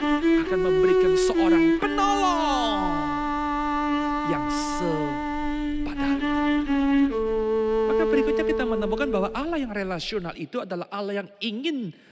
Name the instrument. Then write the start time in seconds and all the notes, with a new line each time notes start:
viola
0.00 D4
0.21 E4
0.46 F#4
1.34 E4
1.81 D4
5.96 C#4
6.20 D4
6.66 C#4
7.09 A3